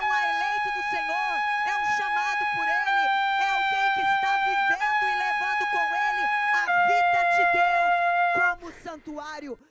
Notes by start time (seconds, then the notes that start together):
0.00 G#5
2.86 G5
4.79 G#5
6.67 F5